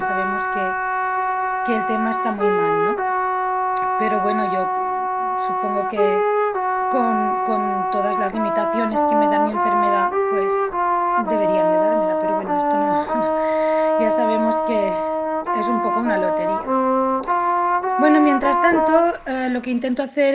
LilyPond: \new Staff \with { instrumentName = "trombone" } { \time 4/4 \tempo 4 = 101 fis'1 | gis'4 fis'2.~ | fis'2 gis'4 fis'4~ | fis'2 e'4 d'4 |
f'4 g'4 f'4 dis'4~ | dis'4 d'4 dis'2~ | dis'2 f'4 dis'4 | c'4 f'4 fis'4 f'8 dis'8 | }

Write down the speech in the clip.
sabemos que, que el tema está muy mal, ¿no? Pero bueno, yo supongo que con, con todas las limitaciones que me da mi enfermedad, pues deberían de dármela, pero bueno, esto no, ya sabemos que es un poco una lotería. Bueno, mientras tanto, eh, lo que intento hacer